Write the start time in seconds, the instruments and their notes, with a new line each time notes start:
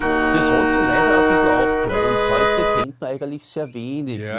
0.00 bassoon D#2, clarinet D#4, oboe F#4, flute A#4
0.94 bassoon D#3
1.87 bassoon G#3, clarinet G#4, oboe B4, flute D#5